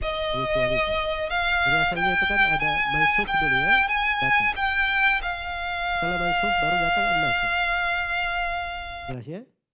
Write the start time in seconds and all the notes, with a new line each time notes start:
0.02 D#5
1.29 F5
1.95 G5
2.59 G#5
3.27 G5
3.88 G#5
4.56 G5
5.21 F5